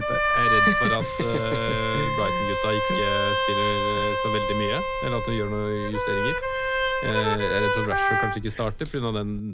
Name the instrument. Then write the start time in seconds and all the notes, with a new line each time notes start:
oboe
0.00 D5
0.99 C5
5.92 B4
6.41 C5
7.13 B4
7.23 A4
7.38 B4
7.89 G4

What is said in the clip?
er redd for at eh, Brighton-gutta ikke spiller eh, så veldig mye, eller at de gjør noen justeringer. Eh, jeg er redd for at Rashford kanskje ikke starter pga.